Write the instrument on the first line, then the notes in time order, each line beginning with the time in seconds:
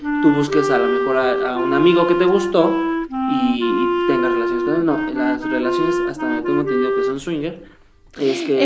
clarinet
0.00 D4
0.48 G4
1.53 F4
2.54 E4
3.08 C4
3.57 F4
4.85 D#4
5.11 D4
5.38 D#4
5.61 F4
6.15 D#4
6.41 F4
6.63 G4